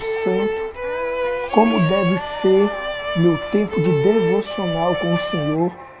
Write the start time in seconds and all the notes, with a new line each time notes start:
0.00 A4
0.75 B4
1.48 C#5
2.20 D5
3.70 A4
4.45 D5